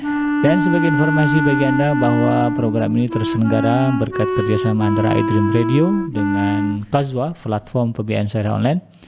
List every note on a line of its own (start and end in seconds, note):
0.00 3.03 D4
3.07 3.39 E4
3.39 4.07 C#4
4.09 4.76 F#4
4.76 6.10 E4
6.10 6.78 D4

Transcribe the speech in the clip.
Dan sebagai informasi bagi Anda bahwa program ini terselenggara berkat kerjasama antara iDream Radio dengan Kazwa, platform pembiayaan secara online,